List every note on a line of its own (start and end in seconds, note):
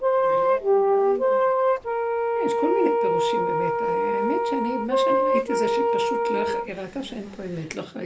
0.00 0.60 C5
0.60 1.18 G4
1.18 1.79 C5
1.84 4.88 A#4
4.88 5.45 C5
5.45 6.68 A#4